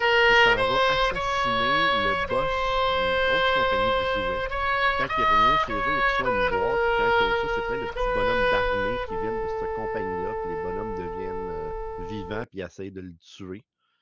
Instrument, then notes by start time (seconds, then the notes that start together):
oboe
0.00 A#4
0.57 C5
1.14 C#5
2.28 C5
4.49 C#5
5.08 D#5
5.68 C#5
6.24 B4
6.50 A#4
7.95 B4
9.07 A4